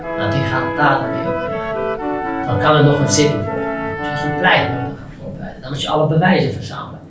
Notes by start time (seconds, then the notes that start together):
0.00 E3 E4 G#4 E5
0.50 E4 B4
0.75 D4
0.99 C#4 A4 E5
1.22 B3 B4
1.46 A3 A4 C#5
1.73 G4 B4
1.95 D4 F#4 A4 F#5
2.22 C#4 E4
2.46 B3 D4 B4
2.72 A3
2.96 G3 E5
3.45 A3 C#4 A4
3.95 D3 D4 F#5
4.46 C#4